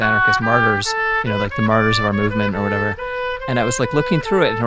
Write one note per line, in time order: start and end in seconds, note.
0.00 0.41 F#4
0.41 0.83 G4
0.85 1.25 A4
1.25 1.46 B4
1.50 1.69 C#5
1.69 2.11 D5
2.11 2.30 C#5
2.30 2.51 B4
2.53 2.95 A4
2.97 3.39 B4
3.39 3.82 C5
3.82 4.24 B4
4.24 4.64 A4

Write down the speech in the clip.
anarchist martyrs, you know, like the martyrs of our movement or whatever. And I was like looking through it, and there